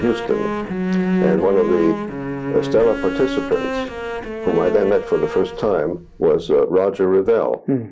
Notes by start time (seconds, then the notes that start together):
0.00 A#3
0.29 G#3
0.69 F#3
1.38 G#3
2.08 C#3
2.82 C#4
3.52 C4
3.87 A#3
4.24 A3
4.93 A#3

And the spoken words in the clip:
Houston. And one of the uh, stellar participants, whom I then met for the first time, was uh, Roger Revelle, mm.